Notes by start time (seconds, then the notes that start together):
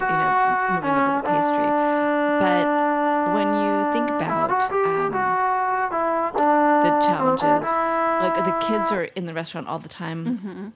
0.00 F#4
0.82 C#4
1.24 D4
4.28 E4
4.49 F#4
4.70 G4
5.12 F#4
5.91 E4
6.37 D4
7.17 C4
7.41 D4
7.62 E4